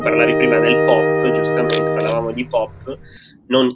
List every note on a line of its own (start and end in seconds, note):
0.00 2.15 D#3
0.00 2.17 A#3
0.00 2.15 G4
0.00 2.14 D#5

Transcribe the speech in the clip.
parlavi prima del pop, giustamente parlavamo di pop, non